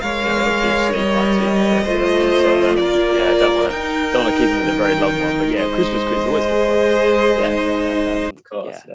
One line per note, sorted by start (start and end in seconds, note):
0.00 0.94 G#3
0.00 1.87 A#4
0.00 1.83 C#5
0.00 0.92 F5
0.93 1.85 G3
0.93 2.76 D#5
1.83 2.77 A3
1.83 3.69 F4
1.83 2.76 C5
2.76 3.70 A#3
2.76 5.56 A#4
2.76 3.68 D5
3.69 6.46 D#4
3.69 4.62 D#4
3.69 5.55 G5
4.65 5.55 D#3
5.55 8.31 G#3
5.55 8.31 C5
5.55 8.31 D#5
6.49 7.39 G#4
7.39 8.31 D#4